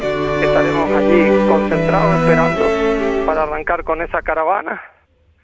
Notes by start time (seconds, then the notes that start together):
0.00 D3 D4 F#4 D5
0.85 G3 G4 B4
1.70 E3 B4 E5
2.10 B3
2.54 A3 C#4 A4
2.97 G4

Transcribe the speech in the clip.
estaremos allí concentrados esperando para arrancar con esa caravana,